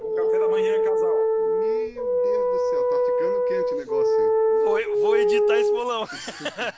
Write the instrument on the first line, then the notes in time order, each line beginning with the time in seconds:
horn
0.00 A4
1.95 B4
3.87 A4
4.83 G#4